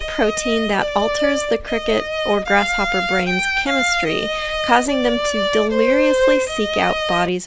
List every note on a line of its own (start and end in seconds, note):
0.00 0.79 D#5
0.79 1.60 D5
1.66 2.45 D#5
2.45 3.25 F5
3.25 3.66 G5
3.66 4.05 F5
4.05 4.86 D#5
4.88 5.69 D5
5.70 6.46 C5
6.46 7.28 D#5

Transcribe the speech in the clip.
protein that alters the cricket or grasshopper brain's chemistry, causing them to deliriously seek out bodies